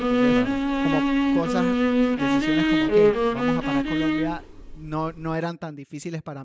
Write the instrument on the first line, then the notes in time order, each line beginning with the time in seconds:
viola
0.00 B3
0.45 C#4
1.45 B3
2.18 C#4
2.41 D#4
2.88 G#3
3.14 A#3
3.36 B3
3.62 C#4
3.84 D#4